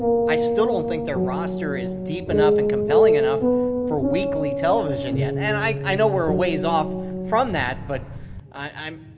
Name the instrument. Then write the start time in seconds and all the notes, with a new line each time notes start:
tuba
0.00 A#3
1.14 F#3
2.31 G#3
2.87 A3
3.41 B3
4.01 C#4
5.13 C#3
6.27 F#3